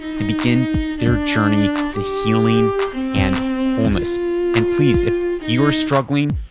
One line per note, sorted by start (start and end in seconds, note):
0.00 0.98 D#4
0.98 1.93 D4
1.93 2.92 G4
2.93 3.91 C4
3.92 5.40 F4
5.41 5.90 D#4